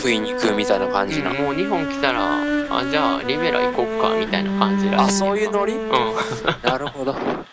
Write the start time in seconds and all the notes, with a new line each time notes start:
0.00 B3
1.09 C#4
2.13 D4
2.66 C#4
3.22 B3
3.73 A3
4.29 G3
5.37 A3